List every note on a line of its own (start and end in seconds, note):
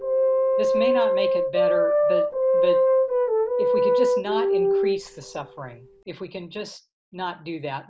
0.00 1.53 C5
1.53 2.30 D5
2.32 3.08 C5
3.08 3.28 B4
3.28 3.47 A4
3.47 4.23 B4
4.25 5.02 G4